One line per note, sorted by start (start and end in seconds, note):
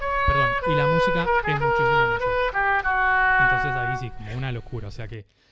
0.00 0.62 C#5
0.62 1.25 B4
1.25 1.41 A#4
1.43 1.59 G#4
1.60 2.20 A#4
2.20 2.52 B4
2.53 2.83 G4
2.83 4.11 F#4